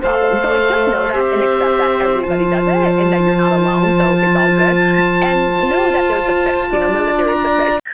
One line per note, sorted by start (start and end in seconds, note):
0.00 1.14 A3
0.00 1.12 A4
0.00 6.67 C5
0.00 1.12 F5
1.12 2.25 C4
1.12 2.23 G4
1.12 2.22 E5
2.22 5.58 F3
2.22 7.78 F4
2.22 7.22 A5
5.58 6.69 F4
6.69 7.80 D4
6.69 7.80 D5
7.26 7.80 A#5